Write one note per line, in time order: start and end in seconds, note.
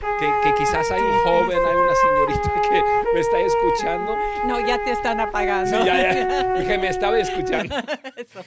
0.02 0.74 G#4
0.74 1.49 A#4
1.53 2.26 C5
2.26 3.02 G#4
3.04 3.78 A#4
3.78 5.30 G#4
5.33 7.59 F#4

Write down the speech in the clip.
que, quizás hay un joven, hay una señorita que me está escuchando. No, ya te están apagando. Sí, ya, ya, que me estaba escuchando.